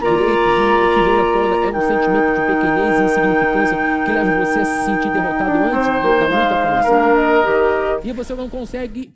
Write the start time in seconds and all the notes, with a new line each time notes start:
0.00 A#3 F4 D5 A#5
1.72 D#3 D#4 A#4 G5
5.14 D#4
5.46 D4
5.70 C4 C5
6.02 A#3
6.28 G#3 F5
6.83 A#3 D4 A#4
7.15 D#5
7.43 D#3 G4